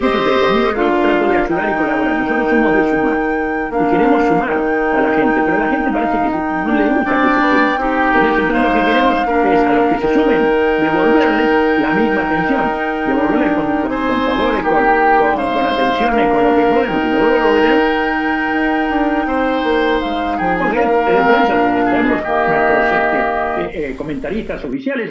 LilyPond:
<<
  \new Staff \with { instrumentName = "flute" } { \time 4/4 \tempo 4 = 81 dis''4 f''4 g''2~ | g''4 f''4 g''2 | f''8 g''2. f''8~ | f''4. g''2~ g''8~ |
g''2~ g''8. gis''4 g''16~ | g''8. f''2 g''4~ g''16~ | g''2. f''8 g''16 gis''16 | f''4.~ f''16 dis''2~ dis''16 | }
  \new Staff \with { instrumentName = "oboe" } { \time 4/4 c''4 ais'2.~ | ais'1~ | ais'4. d''4 g'4 c''8~ | c''8 ais'2.~ ais'8~ |
ais'2~ ais'8. c''4 g'16~ | g'8. c''4 ais'2~ ais'16~ | ais'2 c''4. gis'8 | ais'4. gis'8 g'2 | }
  \new Staff \with { instrumentName = "clarinet" } { \time 4/4 g'4 f'4 dis'2~ | dis'4 d'4 dis'2~ | dis'4. d'4 dis'4.~ | dis'8 d'4 dis'2~ dis'8~ |
dis'1~ | dis'4.~ dis'16 d'4 dis'4~ dis'16~ | dis'1~ | dis'8 c'8 d'4 ais2 | }
  \new Staff \with { instrumentName = "bassoon" } { \time 4/4 c'4 d'4 dis'4 dis4~ | dis4 ais4 dis2 | dis'4 d'8 c'8 b8 c'8 ais8 gis8~ | gis8 ais4 dis2~ dis8~ |
dis8. dis'4 d'4 c'4 ais16~ | ais8. gis4 ais4 dis4~ dis16~ | dis4 dis'8 d'8 c'8 ais8 gis8 f8 | ais4 ais,4 dis2 | }
>>